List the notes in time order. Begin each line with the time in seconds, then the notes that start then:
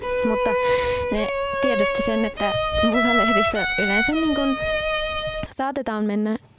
0.02 B4
1.16 C#5
2.37 D#5
2.94 E5
3.55 F#5
4.12 D#5